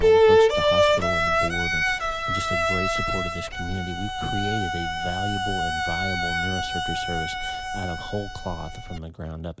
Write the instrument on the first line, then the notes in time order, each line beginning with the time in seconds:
violin
0.01 A4
0.49 D5
1.01 E5
1.50 F#5
2.00 E5
3.51 F#5